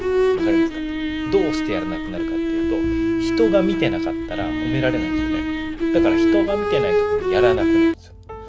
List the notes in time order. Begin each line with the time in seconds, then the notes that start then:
0.00 F#4
0.39 E4
0.69 D#4
2.16 E4
4.29 D#4
5.80 E4
6.47 G#4
7.21 F#4
7.59 E4